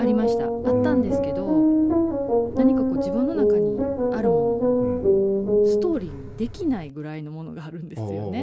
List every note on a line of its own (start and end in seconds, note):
0.00 0.21 B3
0.21 0.63 A#3
0.64 1.05 B3
1.09 1.46 C#4
1.46 1.88 D#4
1.90 2.11 E4
2.11 2.28 C#4
2.28 2.49 A#3
2.55 2.95 C4
2.95 3.35 C#4
3.35 3.77 G#3
3.78 3.97 C#4
3.97 4.18 B3
4.22 4.60 A#3
4.60 5.02 B3
5.03 5.45 G3
5.46 5.88 G#3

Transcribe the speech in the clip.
ありました。あったんですけど何かこう自分の中にあるものをうん。ストーリーにできないぐらいのものがあるんですよね。